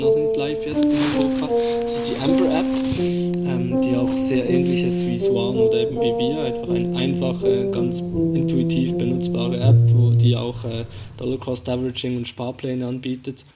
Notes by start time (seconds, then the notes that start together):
0.00 A3
0.73 D4
1.12 C4
1.47 A#3
2.25 C4
2.96 F3
3.70 C4
4.47 F3
5.20 G3
5.54 A3
5.95 A#3
6.66 F3
7.41 G3
7.75 F3
8.13 E3
8.86 F3
9.62 A#2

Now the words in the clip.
noch nicht live jetzt in Europa. Das ist die Amber App, ähm, die auch sehr ähnlich ist wie Swan oder eben wie wir, einfach eine einfache, ganz intuitiv benutzbare App, wo die auch äh, Dollar Cost Averaging und Sparpläne anbietet.